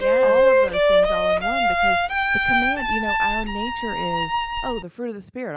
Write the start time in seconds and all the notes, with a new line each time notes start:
0.00 C5
0.73 D5
1.04 D#5
1.41 F5
2.09 G5
2.76 A5
3.46 A#5